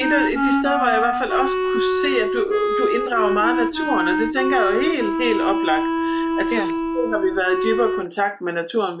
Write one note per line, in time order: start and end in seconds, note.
0.00 0.31 D#4
0.32 0.63 C#4
0.63 1.25 B3
1.27 2.47 F#4
2.47 3.09 G#4
3.12 3.39 F#4
3.39 3.70 E4
3.72 4.33 D#4
4.33 4.95 F#4
4.95 7.41 E4
7.41 8.02 F#4